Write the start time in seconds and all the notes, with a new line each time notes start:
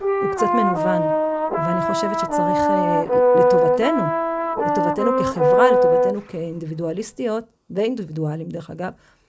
0.00 G4
0.37 F4
0.74 D#4
1.53 E4
2.29 D4
3.07 B3
3.80 E4
4.58 D4
4.96 C4
5.37 B3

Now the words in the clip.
הוא קצת מנוון. ואני חושבת שצריך, אה, לטובתנו, לטובתנו כחברה, לטובתנו כאינדיבידואליסטיות, ואינדיבידואלים דרך אגב,